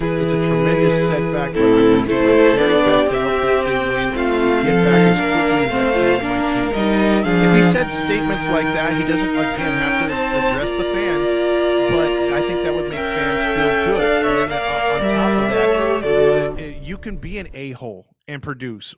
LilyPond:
<<
  \new Staff \with { instrumentName = "violin" } { \time 4/4 \tempo 4 = 116 b'2. a'4 | c''4 d''4 e''4 g''4 | f''1~ | f''4 dis''4 f''4 g''4~ |
g''2 f''8 g''4 a''8~ | a''8 ais''2.~ ais''8~ | ais''4 g''2 f''8 e''8 | f''4 e''2 d''4 | }
  \new Staff \with { instrumentName = "violin" } { \time 4/4 gis'2. e'4 | a'4. g'2~ g'8 | f'4 a'4 ais'4 c''4 | ais'2 gis'4 ais'4~ |
ais'2.~ ais'8 c''8~ | c''8 d''2.~ d''8~ | d''4 e''2 d''8 cis''8 | d''2 cis''4 a'4 | }
  \new Staff \with { instrumentName = "viola" } { \time 4/4 e'2. c'4 | e'4 d'4 c'2~ | c'4. dis'8 d'4 c'8 f'8 | d'4 dis'4 d'4 dis'4~ |
dis'1~ | dis'8 f'2.~ f'8~ | f'4 ais'4 a'2 | ais'2 a'8 g'8 fis'4 | }
  \new Staff \with { instrumentName = "cello" } { \time 4/4 e2. a,4 | a4 b4 c'2 | a4 f4 ais4 a4 | ais4 g4 f4 dis4~ |
dis4. dis'4 cis'4 c'8~ | c'8 ais2.~ ais8~ | ais4 cis'2 d'4 | ais4 g4 a4 d4 | }
>>